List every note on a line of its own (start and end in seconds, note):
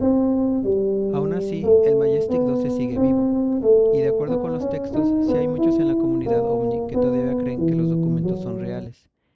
0.00 0.63 C4
0.63 1.62 G3
1.63 2.28 A3
2.28 2.94 B3
2.95 3.61 C4
3.62 4.27 A3
4.27 4.60 B3
4.60 4.93 C#4
4.94 5.27 D#4
5.27 5.57 B3
5.57 6.23 E4
6.25 6.91 A#3
6.93 7.57 B3
7.57 8.23 E3
8.23 8.87 F#3